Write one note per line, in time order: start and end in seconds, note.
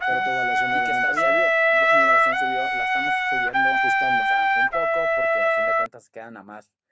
0.00 1.16 F#5
1.16 2.32 E5
2.32 3.50 F#5
3.52 4.70 G5
4.72 5.86 E5